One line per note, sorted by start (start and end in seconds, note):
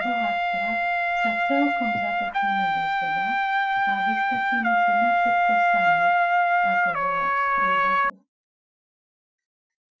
0.00 2.31 F5
2.33 4.64 G5
4.64 6.94 F5
6.94 8.10 C#5